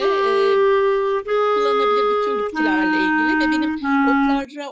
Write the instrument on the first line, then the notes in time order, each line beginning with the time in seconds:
clarinet
0.00 G4
1.25 G#4
2.52 D#4
3.79 C#4